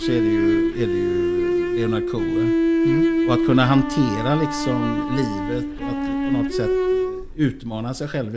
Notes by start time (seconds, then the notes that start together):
0.00 E4
0.74 F4
2.17 E4
3.60 D4
5.79 C#4
6.49 F#4